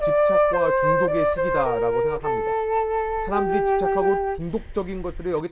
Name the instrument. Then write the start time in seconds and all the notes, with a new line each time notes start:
flute
0.00 D5
0.52 C5
1.07 D5
1.36 C5
1.64 A#4
2.22 A4
3.31 G4